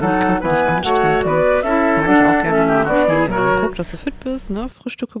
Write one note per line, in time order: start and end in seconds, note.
0.00 0.41 F#3
0.00 0.41 D#4
0.00 0.40 A4
0.00 0.41 F#5
0.40 0.82 E3
0.40 0.82 B3
0.40 0.81 B4
0.40 0.82 G#5
0.82 1.24 A3
0.82 1.64 F#4
0.82 1.25 C#5
0.82 1.23 F#5
1.23 1.62 B3
1.23 1.63 B4
1.23 1.62 D5
1.62 2.03 C#4
1.62 2.06 E4
1.62 2.65 A4
1.62 2.02 E5
2.04 2.45 D4
2.04 2.46 D4
2.04 2.45 F#5
2.45 2.86 A3
2.45 2.87 C#4
2.45 2.87 E5
2.67 2.84 G4
2.84 3.27 B3
2.84 3.07 D4
2.84 3.05 F#4
2.84 3.28 D5
3.07 3.27 E4
3.07 3.28 G#4
3.27 3.68 F#3
3.27 3.72 F#4
3.27 3.71 A#4
3.27 3.71 C#5